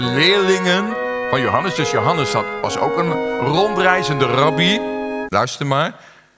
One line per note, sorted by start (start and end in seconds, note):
0.00 0.88 F#3
0.00 1.76 F#4
0.00 0.88 A#4
0.00 0.88 C#5
0.88 1.76 B3
0.88 2.65 B4
0.88 1.75 D#5
1.75 2.20 A#3
1.75 2.65 G#4
1.75 2.64 F5
2.22 2.66 G#3
2.64 3.06 A#3
2.64 3.06 C#4
2.64 3.53 A#4
2.64 3.52 F#5
3.06 3.50 C4
3.06 3.50 D#4
3.51 4.39 C#4
3.51 4.41 F4
3.51 5.29 G#4
3.51 5.29 G#5
4.39 5.27 C4
4.39 5.29 D#4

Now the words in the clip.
leerlingen van Johannes. Dus Johannes had, was ook een rondreizende rabbi, luister maar,